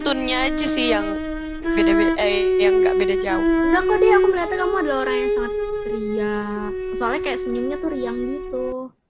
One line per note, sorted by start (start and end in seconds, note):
0.00 1.62 D#4
1.63 2.18 E4
2.18 3.27 F#4
3.28 3.79 E4
3.79 4.33 F#4
4.40 6.56 G#4
6.56 8.72 F#4